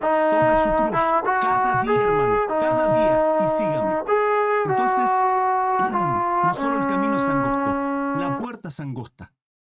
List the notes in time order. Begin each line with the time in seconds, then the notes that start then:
0.02 D#4
0.92 E4
1.25 F#4
1.86 G#4
2.49 D#4
4.07 G#4
4.68 F#4
5.92 F4
6.55 C#4